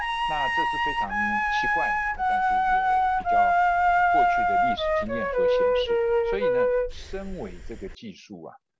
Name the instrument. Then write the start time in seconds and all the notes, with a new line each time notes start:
flute
0.00 A#5
1.09 G#5
2.16 F#5
3.23 F5
4.77 D#5
5.07 C#5
5.32 B4
5.86 A#4
6.38 B4